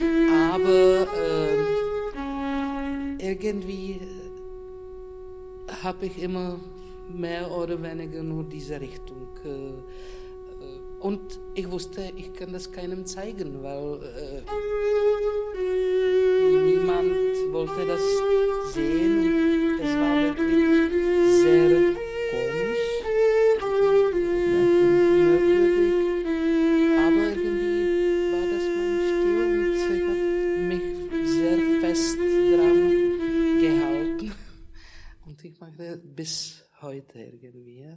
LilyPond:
\new Staff \with { instrumentName = "viola" } { \time 4/4 \tempo 4 = 56 e'8 fis'8 gis'4 cis'4 fis'4~ | fis'1~ | fis'1~ | fis'4. gis'4 fis'4.~ |
fis'8 g'4 e'4 d'8 e'8 f'8~ | f'8 ais'4 a'8 g'8 f'4.~ | f'8 e'4 f'2~ f'8~ | f'4 e'4 f'4 e'4 | }